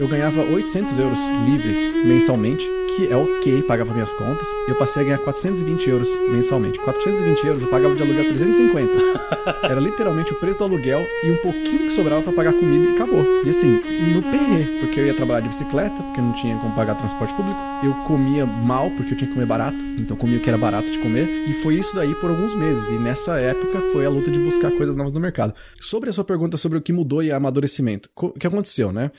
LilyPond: \new Staff \with { instrumentName = "viola" } { \time 4/4 \tempo 4 = 77 dis'4 cis'4 dis'8 e'8 fis'4~ | fis'4 gis'2 fis'4~ | fis'8. gis'4 fis'8 dis'8 f'8 fis'8 gis'16~ | gis'4.~ gis'16 ais'4 dis'4 f'16~ |
f'8. fis'8 f'8 dis'8 cis'8 dis'4 cis'16~ | cis'1~ | cis'2 dis'2 | gis'2 fis'4 f'4 | }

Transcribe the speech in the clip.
Eu ganhava 800 euros livres mensalmente, que é ok, pagava minhas contas, e eu passei a ganhar 420 euros mensalmente. 420 euros eu pagava de aluguel 350. Era literalmente o preço do aluguel e um pouquinho que sobrava para pagar comida e acabou. E assim, no perre, porque eu ia trabalhar de bicicleta, porque não tinha como pagar transporte público. Eu comia mal, porque eu tinha que comer barato, então comia o que era barato de comer. E foi isso daí por alguns meses. E nessa época foi a luta de buscar coisas novas no mercado. Sobre a sua pergunta sobre o que mudou e amadurecimento, o que aconteceu, né?